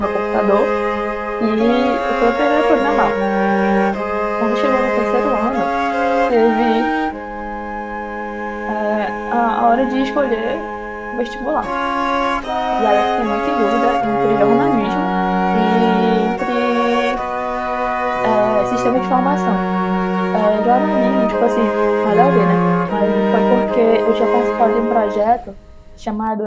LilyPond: <<
  \new Staff \with { instrumentName = "flute" } { \time 4/4 \tempo 4 = 76 dis''2 f''2 | g''4 dis''2 f''4 | g''4 gis''2.~ | gis''2.~ gis''8. fis''16~ |
fis''8. f''2 fis''4~ fis''16~ | fis''8. cis''4 dis''2~ dis''16 | cis''2 dis''4 c''4 | cis''4 ais'4 c''2 | }
  \new Staff \with { instrumentName = "violin" } { \time 4/4 c''2 cis''2~ | cis''4 c''2 cis''8 c''8 | ais'4 c''2.~ | c''2~ c''8. cis''4 dis''16~ |
dis''8. cis''4 gis'4 ais'4~ ais'16~ | ais'8. cis''4 b'2~ b'16 | ais'2. gis'4~ | gis'4 ais'4 gis'2 | }
  \new Staff \with { instrumentName = "trombone" } { \time 4/4 gis'2. ais'4~ | ais'4 gis'2. | dis'1~ | dis'2~ dis'8. f'4 dis'16~ |
dis'16 gis'4. cis'2~ cis'16~ | cis'8. fis'2.~ fis'16~ | fis'2 dis'2 | f'4 dis'2. | }
  \new Staff \with { instrumentName = "cello" } { \time 4/4 gis2 cis'8 c'8 ais8 gis8 | g4 gis2 cis'4 | dis'4 gis2.~ | gis2~ gis8. cis'4 c'16~ |
c'8. cis'4 cis4 fis4~ fis16~ | fis8. ais4 b4~ b16 b,4 | fis2 g4 gis4 | f4 g4 gis2 | }
>>